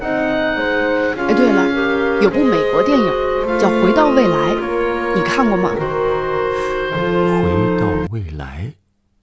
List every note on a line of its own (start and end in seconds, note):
0.00 0.56 C4
0.00 1.15 D#4
0.00 0.57 D#5
0.00 1.15 F#5
0.56 1.14 G#3
0.56 1.14 C5
1.14 2.30 C#4
1.14 1.73 F4
1.14 1.73 G#4
1.14 2.31 F5
1.73 2.29 G4
1.73 2.31 A#4
2.29 3.42 G#3
2.29 2.87 G#4
2.29 4.61 C5
2.29 3.46 D#5
2.87 3.45 F#4
3.42 4.57 A3
3.42 5.77 F4
3.42 4.04 F5
4.04 4.61 D#5
4.60 5.75 A#3
4.60 6.91 A#4
4.60 5.76 C#5
5.77 6.94 D#3
5.77 6.92 F#4
5.77 8.07 C5
6.93 8.07 F3
6.93 7.47 F4
6.93 8.07 A4
7.47 8.05 D#4